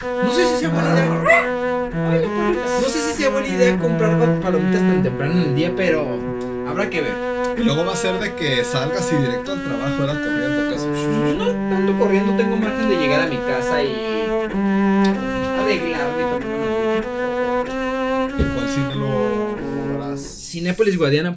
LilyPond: \new Staff \with { instrumentName = "cello" } { \time 4/4 \tempo 4 = 95 b4 e4 b4 e8 gis8 | b8 ais8 gis8 fis8 e4 fis4 | b,2. b4 | ais4 b2 cis'4 |
d'4 d4 g2 | c'4 b4 a4 g4 | c'4 b4 a4 b4 | c'4 cis'4 gis4 cis4 | }